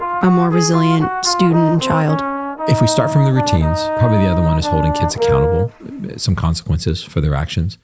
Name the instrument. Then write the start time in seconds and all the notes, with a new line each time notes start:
trombone
0.00 F4
0.24 F#4
0.50 G#4
0.73 F4
1.01 F#4
1.25 F4
1.52 D#4
1.79 C4
2.05 C#4
2.57 D#4
3.34 D4
3.60 D#4
4.62 D4
5.16 A#3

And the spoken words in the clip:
a more resilient student and child? If we start from the routines, probably the other one is holding kids accountable, some consequences for their actions.